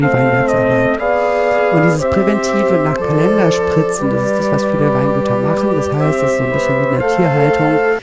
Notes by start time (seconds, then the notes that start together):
0.00 A3 C4 C5 F5
0.47 D#5
0.98 B3 G#4 D5 F5
1.98 C4 G4 C5 E5
2.97 F3 A4 D5
3.97 G3 G4 B4
5.96 C4 C5 E5
6.50 B3
6.99 A3 A4 F5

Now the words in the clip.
die Weinbergsarbeit. Und dieses präventive nach Kalender spritzen, das ist das, was viele Weingüter machen. Das heißt, es ist so ein bisschen wie in der Tierhaltung,